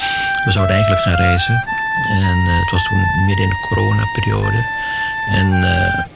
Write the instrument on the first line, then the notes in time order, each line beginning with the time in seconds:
clarinet
0.00 G5
0.56 E5
1.10 F5
1.37 G5
1.65 A5
2.21 A#5
2.74 A5
3.28 A#5
4.41 A5
5.50 G5